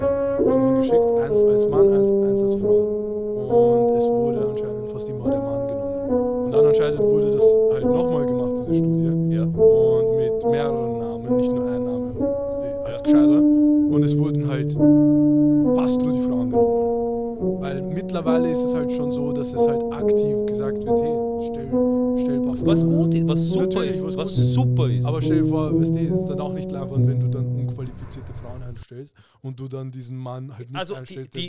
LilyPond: \new Staff \with { instrumentName = "tuba" } { \time 4/4 \tempo 4 = 69 cis'8 c'8 ais8 gis8 g4 gis4 | ais4 gis4 cis'4 b8 a8 | gis8 a8 b4 e4 a4 | ais4 b4 cis'4 d'4 |
d4 d'4 b4 ais4 | fis4 b4. ais8 gis4 | ais4 b4 e4 fis4 | b,4 dis8 e8 fis4 b,4 | }